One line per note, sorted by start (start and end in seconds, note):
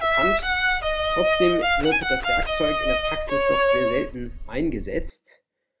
0.00 0.41 E5
0.42 0.81 F#5
0.81 1.62 D#5
1.62 1.82 F5
1.85 1.91 F#5
1.91 2.01 G#5
2.01 2.22 F#5
2.24 2.44 F5
2.46 3.27 D#5
3.28 4.10 C#5